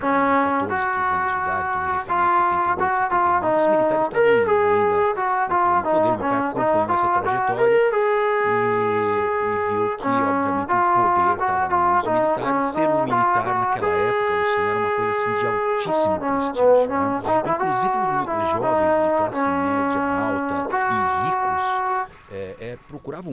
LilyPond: \new Staff \with { instrumentName = "trombone" } { \time 4/4 \tempo 4 = 87 cis'4 fis'2 f'4 | fis'8 f'8 dis'4 ais'8 gis'4 fis'8 | f'8 dis'8 cis'8 dis'8 f'8 fis'8 ais'8 gis'8~ | gis'2~ gis'8 cis'4 f'8~ |
f'8 fis'8 f'8 dis'8 cis'8 dis'8 f'8 fis'8 | gis'2. dis'8 cis'8 | b8 cis'8 dis'16 e'16 fis'4 e'8 dis'4 | cis'2 fis'2 | }